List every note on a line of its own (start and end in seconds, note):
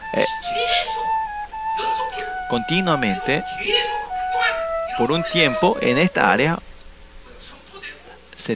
0.00 0.41 A5
0.42 0.83 F5
0.85 1.26 A5
1.26 1.46 G#5
1.51 2.10 A5
2.10 3.65 F#5
3.65 4.07 G#5
4.07 4.46 F#5
4.46 4.87 E5
4.87 5.08 F#5
5.09 5.29 E5
5.29 5.70 D#5
5.71 6.12 C#5
6.13 6.54 B4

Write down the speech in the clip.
eh, continuamente por un tiempo en esta área se